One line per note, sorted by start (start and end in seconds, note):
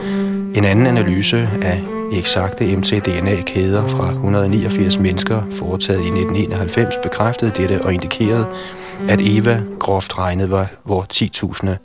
0.00 0.71 G3
0.71 1.46 F3
1.48 1.85 G3
1.86 2.22 A3
2.22 2.60 B3
2.61 2.98 G3
3.00 3.75 C4
3.75 4.49 C3
4.49 5.95 G3
5.95 6.70 A3
6.71 7.46 B3
7.48 8.22 C4
8.22 8.97 F#3
8.97 9.72 G3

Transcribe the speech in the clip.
En anden analyse af eksakte mtDNA-kæder fra 189 mennesker, foretaget i 1991, bekræftede dette og indikerede, at Eva groft regnet var vor 10.000